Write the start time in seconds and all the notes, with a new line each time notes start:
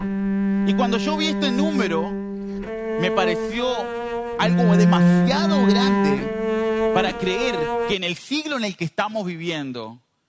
0.00 G3
2.65 A3
3.53 A#3
4.41 F3
5.30 G3
6.19 A3
7.10 A#3